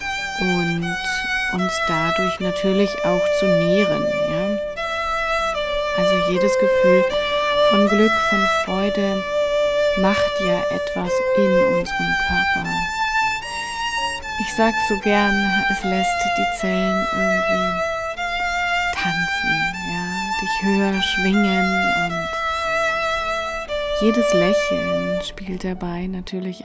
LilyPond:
\new Staff \with { instrumentName = "violin" } { \time 4/4 \tempo 4 = 76 g''4 fis''4 e''4 d''4~ | d''2 e''4 d''4 | c''4 d''4 e''4 d''4~ | d''2 c''4 g''4 |
a''4 ais''4 a''4 g''4 | f''4 e''2 f''4 | g''4 a''4. g''8 f''4 | e''2 d''2 | }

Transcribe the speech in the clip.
und uns dadurch natürlich auch zu nähren, ja? Also jedes Gefühl von Glück, von Freude, macht ja etwas in unserem Körper. Ich sag so gern, es lässt die Zellen irgendwie tanzen, ja, dich höher schwingen und jedes Lächeln spielt dabei natürlich